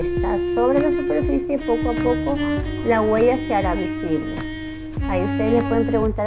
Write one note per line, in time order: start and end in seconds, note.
0.00 1.57 F4
1.59 2.36 D#4
2.36 2.62 D4
2.65 4.99 D#4
4.99 6.05 C#4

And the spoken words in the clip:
está sobre la superficie. Poco a poco la huella se hará visible. Ahí ustedes le pueden preguntar